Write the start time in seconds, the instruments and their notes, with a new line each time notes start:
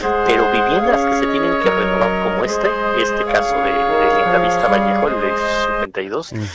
0.00 bassoon G#3, clarinet G#4, oboe C5, flute F#5
0.80 bassoon C#4, oboe C#5, flute F5
1.24 flute D#5
1.60 bassoon F#3, clarinet A#4
2.43 bassoon G#3, clarinet G#4, oboe C5
3.25 oboe C#5, flute F5
3.49 bassoon C#3
3.87 bassoon D#3
4.24 bassoon F3
4.66 bassoon G3
5.04 bassoon G#3, oboe C5, flute D#5